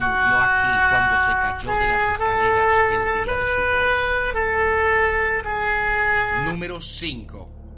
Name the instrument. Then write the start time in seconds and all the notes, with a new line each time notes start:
oboe
0.00 F#4
1.67 G#4
2.18 A4
3.26 B4
4.33 A4
5.44 G#4